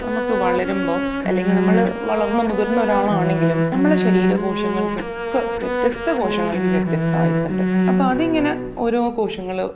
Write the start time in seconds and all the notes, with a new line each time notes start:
0.00 B3
0.63 C#4
1.24 F#3
1.88 A#3
2.50 B3
3.09 E3
3.74 F#3
4.36 G#3
5.00 A#3
5.61 B3
5.94 A#3
6.20 G#3
6.54 F#3
6.86 E3
7.48 F#3
8.09 B2